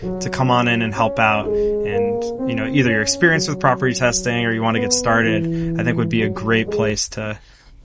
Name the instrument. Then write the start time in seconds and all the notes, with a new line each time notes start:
tuba
0.02 F#3
0.95 C#4
1.44 G#3
1.91 A#3
2.38 C4
2.85 C#4
3.32 F#3
4.75 B3
5.22 E3
6.18 F#3
6.67 G#3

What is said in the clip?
to come on in and help out. And, you know, either your experience with property testing or you want to get started, I think would be a great place to,